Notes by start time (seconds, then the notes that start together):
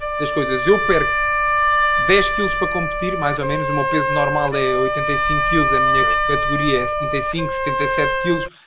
0.00 D5
3.40 C5
4.51 D5
7.37 C5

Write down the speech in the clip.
das coisas. Eu perco 10 quilos para competir, mais ou menos. O meu peso normal é 85 quilos, a minha categoria é 75, 77 quilos.